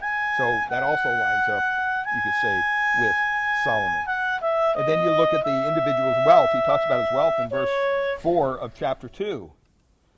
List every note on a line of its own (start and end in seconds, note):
0.00 0.68 G#5
0.68 2.05 F#5
2.05 4.06 G#5
4.06 4.40 F#5
4.41 4.75 E5
4.75 5.43 D#5
5.43 7.47 E5
7.50 8.18 C#5